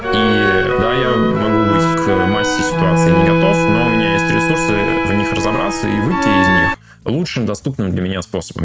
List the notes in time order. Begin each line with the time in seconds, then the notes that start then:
0.00 A#3 F#4 C#5 F#5
0.67 B3 B4 D#5
1.01 A3
1.34 G#3 E4 E5
1.70 E3
2.03 B3 F#5
2.36 D#4
2.70 E3 E4 G#5
4.75 E4
5.40 D#4
6.09 C#4 C#5 A5